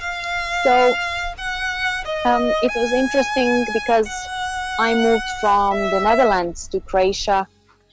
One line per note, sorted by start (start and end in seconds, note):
0.00 1.33 F5
1.37 2.04 F#5
2.05 2.68 D#5
2.68 4.01 G#5
4.05 5.70 F#5
5.70 6.37 E5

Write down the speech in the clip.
So um, it was interesting because I moved from the Netherlands to Croatia